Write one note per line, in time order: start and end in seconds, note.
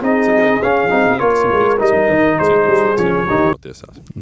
0.00 0.60 C4
0.00 0.61 D#4
0.00 1.18 G#4
0.00 0.62 D#5
0.62 0.91 C#4
0.62 0.89 C#4
0.62 1.19 F5
0.89 1.19 C4
0.89 1.18 D#4
1.18 1.49 A#3
1.18 1.77 F4
1.18 2.38 A#4
1.18 1.78 C#5
1.52 1.80 G#3
1.79 2.08 G3
1.79 2.96 D#4
1.79 2.38 D#5
2.08 2.38 D#3
2.38 2.66 G#3
2.38 3.26 G#4
2.38 2.97 C5
2.66 2.96 G3
2.97 3.27 F3
2.97 3.26 C#4
2.97 3.53 C#5
3.26 3.53 D#3
3.26 3.53 D#4
3.26 3.53 G4